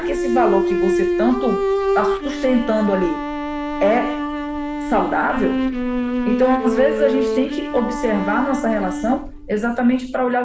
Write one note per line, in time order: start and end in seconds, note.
0.00 1.31 F4
1.31 2.19 G4
2.20 5.29 D4
5.30 5.73 C4
5.73 6.60 B3
6.60 7.48 A3
7.49 9.26 D4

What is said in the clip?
que esse valor que você tanto está sustentando ali é saudável? Então, às vezes, a gente tem que observar nossa relação exatamente para olhar